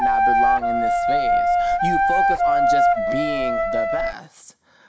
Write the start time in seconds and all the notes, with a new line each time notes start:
0.00 G5
0.60 F5
1.78 G5
2.37 F5
2.94 E5